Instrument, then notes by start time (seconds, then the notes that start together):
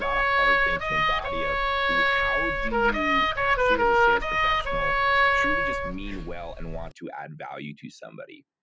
oboe
0.00 C#5
0.79 D#5
1.23 C#5
2.71 A#4
2.93 D#5
3.35 C#5
3.57 B4
3.77 A#4
4.21 D#5
4.65 C#5